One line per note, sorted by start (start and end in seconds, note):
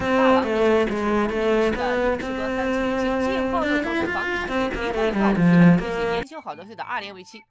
0.00 0.43 C4
0.43 0.86 A3
0.89 1.29 G#3
1.29 1.73 A3
1.75 2.19 B3
2.21 3.62 C4
3.62 3.83 D4
3.83 4.05 E4
4.05 4.48 F4
4.48 4.70 C4
4.74 4.94 A#3
4.94 5.13 A3
5.13 5.35 G3
5.36 5.78 F3
5.78 6.22 A#3